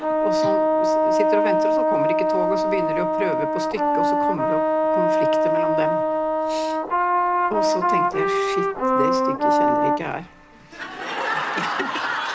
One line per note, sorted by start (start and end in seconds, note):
0.00 3.75 D#4
3.76 4.37 D4
4.37 6.87 D#4
6.90 7.52 F4
7.52 7.80 D#4
7.80 8.12 F4
8.12 8.75 G4
8.79 9.38 C4
9.38 10.01 D4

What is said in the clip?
og som sitter og venter, og så kommer ikke toget, og så begynner de å prøve på stykket, og så kommer det opp konflikter mellom dem. Og så tenkte jeg shit, det stykket kjenner ikke jeg.